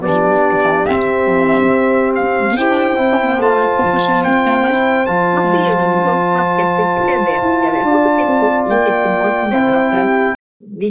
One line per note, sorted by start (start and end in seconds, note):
0.00 0.85 B3
0.00 0.87 D4
0.00 2.57 G4
0.00 0.85 D5
0.85 2.56 C4
0.85 2.57 C4
0.85 2.12 E5
2.15 2.56 F5
2.56 2.97 E4
2.56 2.96 G4
2.56 7.84 C5
2.56 3.41 G5
2.96 3.38 C4
2.96 3.38 E4
3.38 3.80 A3
3.38 4.68 F4
3.38 4.24 A5
3.82 4.24 F3
4.24 5.07 C4
4.24 5.05 G5
4.68 5.06 E4
5.05 6.97 F3
5.05 9.50 F4
5.05 8.65 A5
6.99 7.41 F4
7.41 7.82 E4
7.82 8.25 D4
7.82 9.51 D5
8.26 8.68 C4
8.68 9.51 A#3
8.68 10.35 G5
9.51 10.35 C4
9.51 10.35 E4
9.51 9.92 C5
9.92 10.34 G4